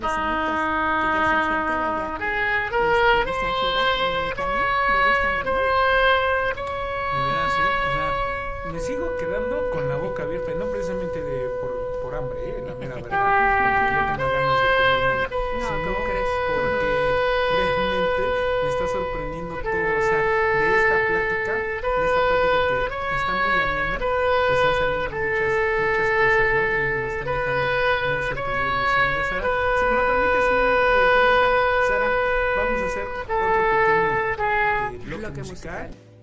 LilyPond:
\new Staff \with { instrumentName = "oboe" } { \time 4/4 \tempo 4 = 55 dis'2 gis'8 ais'8 c''4 | cis''4 c''4 cis''2 | b'1 | g'4 c''4 b'2~ |
b'2 a'2 | b'4 cis''4 b'4 a'4~ | a'4 b'4 cis''4 b'4~ | b'2~ b'8 a'4 gis'8 | }